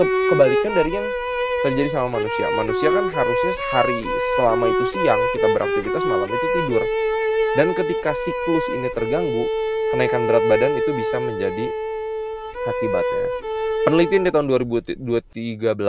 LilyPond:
\new Staff \with { instrumentName = "violin" } { \time 4/4 \tempo 4 = 134 fis'4 gis'8 ais'8 b'2~ | b'8. gis'16 ais'4 fis'4 b'4 | cis''4 b'4 fis'4 b'4 | a'8 g'8 fis'4 b'4 a'4~ |
a'2 b'2 | a'1~ | a'1 | b'2 a'2 | }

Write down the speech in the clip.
kebalikan dari yang terjadi sama manusia. Manusia kan harusnya hari selama itu siang kita beraktivitas malam itu tidur. Dan ketika siklus ini terganggu, kenaikan berat badan itu bisa menjadi akibatnya. Penelitian di tahun 2013